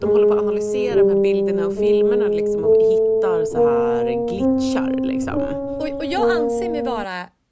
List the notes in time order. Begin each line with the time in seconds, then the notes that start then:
0.01 G#3
0.91 G3
1.75 G#3
2.62 A3
3.54 A#3
4.39 C4
5.32 C#4
6.17 A#3